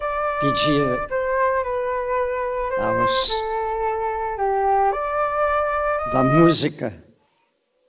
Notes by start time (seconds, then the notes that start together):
0.00 D5
1.10 C5
1.63 B4
2.70 C5
3.28 A4
4.37 G4
4.91 D5
5.98 D#5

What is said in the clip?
pedi aos da música